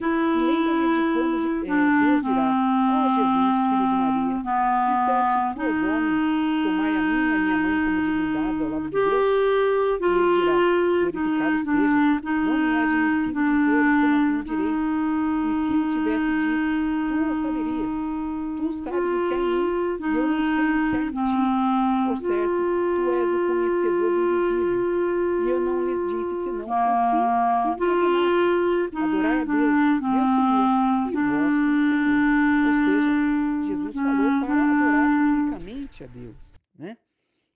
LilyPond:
\new Staff \with { instrumentName = "clarinet" } { \time 4/4 \tempo 4 = 54 e'4. d'8 c'2 | b4 dis'2. | g'4 f'4 dis'8 d'8 dis'4 | d'4 dis'2.~ |
dis'4 f'4 dis'4 c'4 | f'1 | ais4 f'4 dis'8 d'8 c'4 | d'2~ d'8 cis'8 d'4 | }